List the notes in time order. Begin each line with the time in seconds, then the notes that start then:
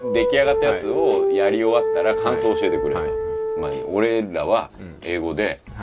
0.00 B4
0.40 A4
0.81 G4
1.61 A4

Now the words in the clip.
出来上がったやつをやり終わったら感想を教えてくれと、はい。はいまあ、俺らは英語で